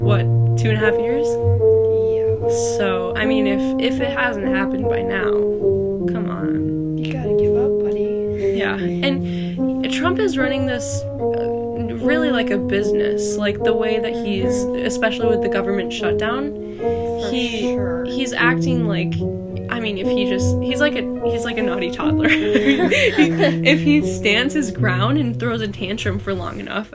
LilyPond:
\new Staff \with { instrumentName = "tuba" } { \time 4/4 \tempo 4 = 75 ais,4 ais4 a4 ais4 | c'4 cis'8 c'8 ais8 gis8 g8 f8 | dis4 gis4. g8 f4 | c'4 cis'4 ais4 b4 |
gis4 ais4 b4 ais4 | gis4 ais4 b4 e4 | fis4 b4. ais8 b8 dis'8 | gis8 fis8 e4 fis4 b,4 | }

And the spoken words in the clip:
what two and a half years yeah, so i mean if if it hasn't happened by now come on you gotta give up, buddy. yeah and Trump is running this uh, really like a business, like the way that he's, especially with the government shutdown, For he sure. he's acting like. I mean, if he just he's like a he's like a naughty toddler. if he stands his ground and throws a tantrum for long enough,